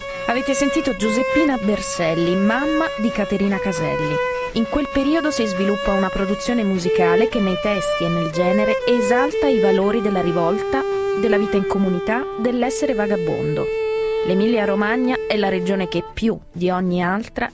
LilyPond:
\new Staff \with { instrumentName = "violin" } { \time 4/4 \tempo 4 = 119 cis''2 c''4 cis''4~ | cis''2. b'4~ | b'4 cis''2.~ | cis''4. a'4 d''4.~ |
d''8 c''4 b'4 a'4 g'8~ | g'1~ | g'4 a'2.~ | a'1 | }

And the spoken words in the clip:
Avete sentito Giuseppina Berselli, mamma di Caterina Caselli. In quel periodo si sviluppa una produzione musicale che nei testi e nel genere esalta i valori della rivolta, della vita in comunità, dell'essere vagabondo. L'Emilia Romagna è la regione che più di ogni altra